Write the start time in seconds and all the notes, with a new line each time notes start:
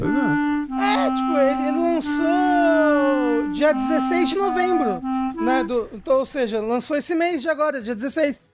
0.00 D4
0.67 C4
2.02 D4
3.68 C4
4.38 B3
4.99 C4
5.34 E4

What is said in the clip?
Pois é. É, tipo, ele, ele lançou dia 16 de novembro, né? Do, então, ou seja, lançou esse mês de agora, dia 16.